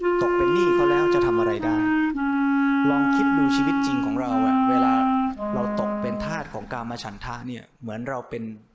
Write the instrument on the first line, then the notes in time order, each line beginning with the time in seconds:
clarinet
0.00 F4
1.58 D#4
2.13 C#4
4.26 C4
5.34 G#3